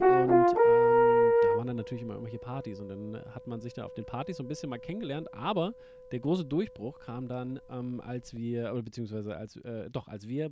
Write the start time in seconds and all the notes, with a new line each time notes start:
0.01 F#4
0.29 F4
0.56 A#4
1.65 B4